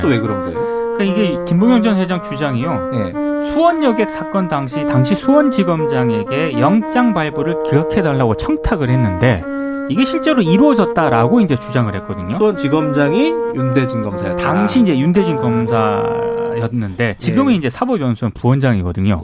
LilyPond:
\new Staff \with { instrumentName = "bassoon" } { \time 4/4 \tempo 4 = 115 cis'8 c'8 ais4 f4 fis4 | gis4 c'4 d'4 dis'4~ | dis'4 d'4 c'4 ais4 | c'8 d'8 dis'4 dis2~ |
dis4 dis'4 cis'4 c'4 | ais4 dis4 gis2 | cis'8 c'8 ais4 c'4 f4~ | f4 a4 ais2 | }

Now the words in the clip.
또왜 그런 거예요? 그러니까 이게 김봉현 전 회장 주장이요. 네. 수원 여객 사건 당시 당시 수원지검장에게 영장 발부를 기각해달라고 청탁을 했는데 이게 실제로 이루어졌다라고 이제 주장을 했거든요. 수원지검장이 윤대진 검사였다. 당시 이제 윤대진 검사였는데 지금은 예. 이제 사법연수원 부원장이거든요.